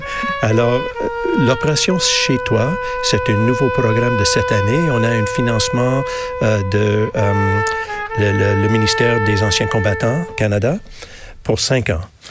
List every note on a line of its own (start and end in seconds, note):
0.00 0.48 C#5
0.49 0.94 B4
0.94 1.87 A#4
1.87 7.11 B4
7.15 7.87 A4
7.87 8.09 G#4
8.09 10.47 A4